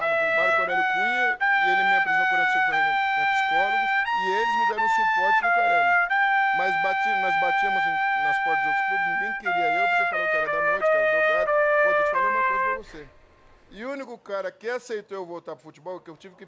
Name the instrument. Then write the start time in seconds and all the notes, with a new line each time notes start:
trumpet
0.00 E5
0.68 F#5
1.39 G5
2.05 F#5
2.72 G5
4.05 A#5
4.76 A5
5.42 F5
6.09 G5
9.44 F5
10.12 D#5
10.46 D5
10.80 D#5
11.46 D5
12.13 C5